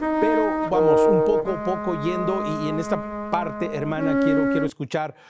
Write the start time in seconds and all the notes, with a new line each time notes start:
0.00 D#4
0.71 D#3
1.44 G#3
3.95 C#4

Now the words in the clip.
Pero vamos, un poco a poco yendo y, en esta parte, hermana, quiero, quiero escuchar